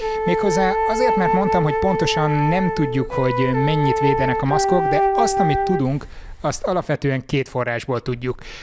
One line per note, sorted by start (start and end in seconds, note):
0.00 3.09 A4
3.09 3.53 B4
3.53 4.44 A4
4.48 5.85 G4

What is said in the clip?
Méghozzá azért, mert mondtam, hogy pontosan nem tudjuk, hogy mennyit védenek a maszkok, de azt, amit tudunk, azt alapvetően két forrásból tudjuk.